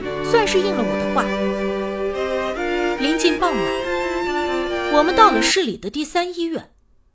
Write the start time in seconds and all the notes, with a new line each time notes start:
0.00 D3 D4 F#4 D5
0.45 G3 B4
1.29 G4
2.12 C4 C5 D#5
2.55 D4 F4 A#4 F5
2.97 D#4 G5
3.18 F4 G#5
3.38 E4 G4 C5 A#5
3.84 F4 A5
4.01 E4
4.25 D4 D5
4.46 C4
4.66 A#3 G5
5.07 C4 E4 C5
5.32 A#4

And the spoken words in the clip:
算是应了我的话。临近傍晚，我们到了市里的第三医院。